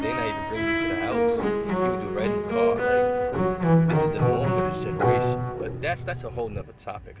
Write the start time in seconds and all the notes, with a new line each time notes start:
0.00 D#4
0.55 E4
1.11 A#3
1.41 G#3
1.69 F#3
2.22 G#3
2.50 A#3
2.78 B3
3.36 F#3
3.63 E3
3.93 D#3
4.20 B2
4.45 F#3
5.03 B2